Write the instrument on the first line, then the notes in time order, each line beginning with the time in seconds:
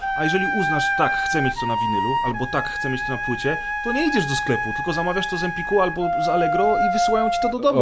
flute
0.00 G5
1.55 A#5
2.33 G#5
5.99 F5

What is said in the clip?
A jeżeli uznasz, tak, chcę mieć to na winylu, albo tak, chcę mieć to na płycie, to nie idziesz do sklepu, tylko zamawiasz to z Empiku albo z Allegro i wysyłają ci to do domu.